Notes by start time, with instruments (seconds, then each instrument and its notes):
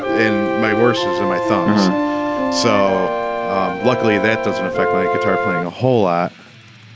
0.00 trombone G4, horn C5, trumpet G5
0.06 tuba E4
0.95 trombone F4, tuba F4, trumpet A5
1.41 tuba E4
1.88 tuba D4, horn D5
2.36 tuba C4
2.84 tuba A#3, trumpet G5
3.77 trombone E4, horn C5
4.71 tuba A3, trombone F4, trumpet F5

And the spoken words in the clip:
And my worst is in my thumbs. Uh-huh. So um, luckily that doesn't affect my guitar playing a whole lot.